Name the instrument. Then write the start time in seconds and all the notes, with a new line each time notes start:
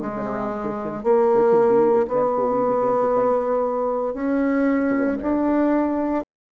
bassoon
0.00 G#3
1.03 A#3
2.07 B3
4.13 C#4
5.22 D4